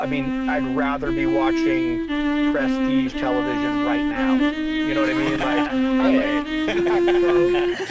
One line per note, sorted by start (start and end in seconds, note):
0.00 1.04 C4
1.06 2.08 E4
2.08 2.56 D4
2.56 3.08 C4
3.13 4.14 D4
4.14 4.39 C4
4.39 4.51 D4
4.51 5.41 D#4
5.42 5.68 D4
5.68 6.20 C4
6.22 6.45 D4
6.45 6.71 D#4
6.72 7.74 F4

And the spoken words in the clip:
I mean, I'd rather be watching prestige television right now. You know what I mean? Like, Hey.